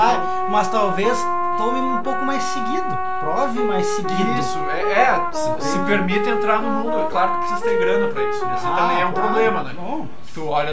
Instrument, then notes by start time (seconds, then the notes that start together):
trombone
0.00 F#4
1.02 F4
2.04 F#4
3.55 G#4
4.03 F#4
4.81 G#4
4.95 F#4
5.10 F4
5.33 D#4
5.59 C#4
6.09 G#4
6.60 C#4
6.85 D#4
7.13 F4
7.61 A#4
8.15 G#4
8.40 F#4
8.62 F4
9.15 F#4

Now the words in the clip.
vai, mas talvez tome um pouco mais seguido. Prove mais seguido. Isso, é, é se, se permite entrar no mundo. É claro que precisa ter grana pra isso. Esse Ah, também é um claro. problema, né? Bom, Tu olha